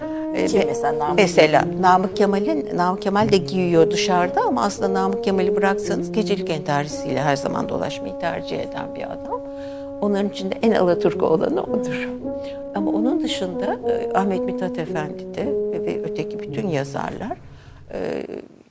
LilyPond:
\new Staff \with { instrumentName = "tuba" } { \time 4/4 \tempo 4 = 113 dis'4 ais4 f8 dis8 f8 fis8 | gis2 cis4 gis4 | cis'4 ais4 gis4 f4 | fis4 cis'2.~ |
cis'1 | ais8 gis8 fis4 b4 cis'4 | dis'4 cis'8 b8 ais4 b4 | fis4 gis2 cis4 | }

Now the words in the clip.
Kim mesela Namık Mesela Namık Kemal'in Namık Kemal de giyiyor dışarıda ama aslında Namık Kemal'i bıraksanız gecelik entarisiyle her zaman dolaşmayı tercih eden bir adam. Onların içinde en Alaturka olanı odur. Ama onun dışında e, Ahmet Mithat Efendi de ve, öteki bütün yazarlar e,